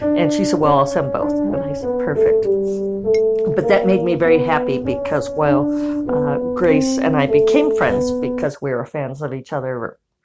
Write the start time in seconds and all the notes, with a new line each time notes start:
0.00 D4
0.63 C#4
1.20 D4
1.52 C#4
1.82 B3
2.14 A3
2.43 G3
3.04 A3
3.61 A#3
4.23 B3
4.84 C#4
5.45 D4
6.07 B3
6.67 C4
7.28 A3
7.88 B3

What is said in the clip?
And she said well i'll send both. And i said perfect. But that made me very happy because while uh, grace and i became friends because we were fans of each other's